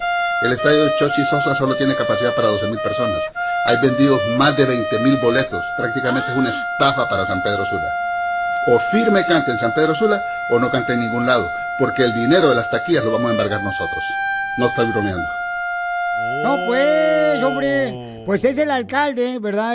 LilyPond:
\new Staff \with { instrumentName = "clarinet" } { \time 4/4 \tempo 4 = 109 f''4 dis''4 f''4 d''4~ | d''4 dis''4 f''4 d''4 | dis''2 f''2~ | f''1~ |
f''1~ | f''2.~ f''8 d''8~ | d''8 g''2. f''8~ | f''1 | }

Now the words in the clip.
El estadio de Chochi Sosa solo tiene capacidad para 12.000 personas. Hay vendidos más de 20.000 boletos. Prácticamente es una estafa para San Pedro Sula. O firme canta en San Pedro Sula o no canta en ningún lado. Porque el dinero de las taquillas lo vamos a embargar nosotros. No estoy bromeando. No, pues, hombre. Pues es el alcalde, ¿verdad?